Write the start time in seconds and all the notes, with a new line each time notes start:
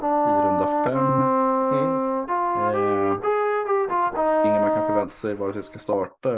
0.00 D4
0.91 C4
2.28 F4
2.73 G4
3.23 G#4
3.65 G4
3.89 F4
4.16 D#4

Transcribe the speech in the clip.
i runda fem. Mm. Eh, ingen man kan förvänta sig vare sig ska starta